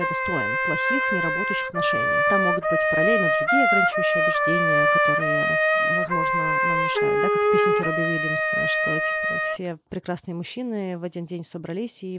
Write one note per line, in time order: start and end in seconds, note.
0.00 1.73 C5
1.74 2.61 D5
2.62 3.47 D#5
3.47 3.90 F5
3.91 4.33 D#5
4.33 5.19 D5
5.19 6.06 D#5
6.09 6.95 C5
6.95 7.82 G#4
7.82 9.56 D#5